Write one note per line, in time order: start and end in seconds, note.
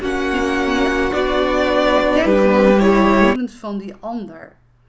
0.00 1.12 A#3
0.00 1.11 C#4
0.00 2.22 F#4
0.00 1.13 F#5
1.11 2.24 B3
1.11 2.78 D4
1.11 2.24 D5
2.24 3.36 G3
2.24 3.35 G4
2.24 2.79 B4
2.79 3.35 E4
2.79 3.35 C#5